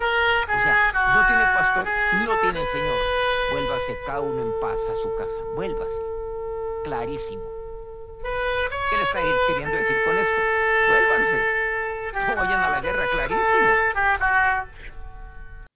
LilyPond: \new Staff \with { instrumentName = "oboe" } { \time 4/4 \tempo 4 = 131 ais'4 gis'4 fis'2 | gis'4 a'8 b'2~ b'8~ | b'4 a'2.~ | a'1~ |
a'2 b'4 cis''4 | b'4 a'2.~ | a'2~ a'8 g'8 fis'4 | b'4 a'4. g'8 fis'4 | }